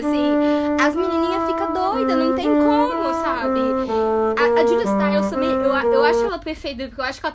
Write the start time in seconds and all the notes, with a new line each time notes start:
0.00 D4
0.95 E4
1.91 C4
2.41 D4
2.89 E4
3.40 C4
3.87 A3
4.37 A#3
4.83 G3
5.32 C4
5.81 A#3